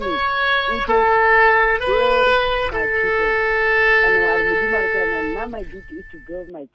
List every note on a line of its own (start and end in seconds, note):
0.00 0.87 C#5
0.87 1.80 A4
1.80 2.72 B4
2.72 5.49 A4